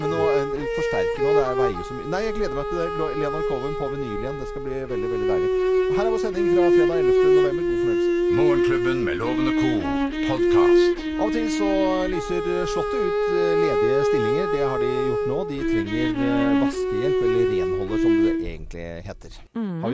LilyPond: \new Staff \with { instrumentName = "viola" } { \time 4/4 \tempo 4 = 104 gis'4 ais'4 gis'8 g'8 gis'4~ | gis'1~ | gis'8 fis'2~ fis'8 f'4 | fis'4 f'2. |
dis'4 cis'8 dis'8 f'4 dis'4~ | dis'4 gis'2.~ | gis'2. e'8 dis'8 | cis'4 fis'2 e'4 | }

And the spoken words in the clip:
Men nå en forsterker nå. Det er veier jo så mye Nei, jeg gleder meg til det. Leonard Coven på vinyl igjen. Det skal bli veldig, veldig deilig. Her er vår sending fra fredag 11. november. God fornøyelse. Morgenklubben med lovende Co. podkast. Av og til så lyser Slottet ut eh, ledige stillinger. Det har de gjort nå. De trenger eh, vaskehjelp, eller renholder som det egentlig heter. Har